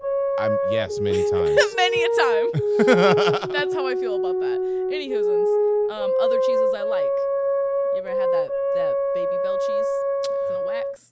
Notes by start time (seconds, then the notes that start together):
0.00 C#5
0.86 G#4
1.71 A#4
2.55 G#4
3.39 F#4
5.06 G#4
5.97 C5
6.77 C#5
8.05 C5
8.47 C#5